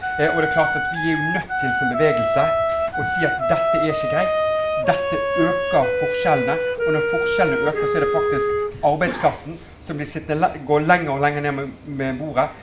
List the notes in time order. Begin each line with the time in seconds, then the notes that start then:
0.00 F#5
0.94 G#5
1.48 F#5
1.93 E5
2.92 F#5
3.39 E5
3.88 D#5
4.84 C#5
5.80 B4
6.77 A#4
7.73 G#4